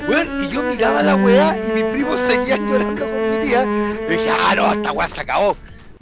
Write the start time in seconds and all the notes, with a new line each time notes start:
0.00 D4
0.26 C#4
0.53 B3
0.77 A3
1.00 G3
1.50 A3
2.01 B3
2.47 G#3
2.99 A3
3.47 G#3
3.95 A3
4.48 G#3